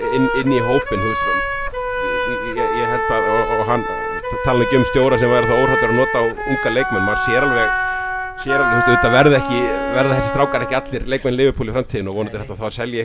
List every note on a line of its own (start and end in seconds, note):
0.00 0.42 A#4
0.45 0.85 B4
0.85 1.69 C#5
1.72 2.55 B4
2.55 4.23 A4
4.23 5.07 B4
5.07 6.33 A4
6.35 6.76 G#4
6.76 8.45 F#4
8.46 9.31 F4
9.31 11.00 C#4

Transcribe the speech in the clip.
inn, inn í hópin, veist ég, ég held að og, og hann tala ekki um stjóra sem verður þá óhættur að nota á unga leikmenn, maður sér alveg sér alveg, veist, verða ekki verða þessi strákar ekki allir leikmenn Liverpool í framtíðin og vonandi þetta þá að selja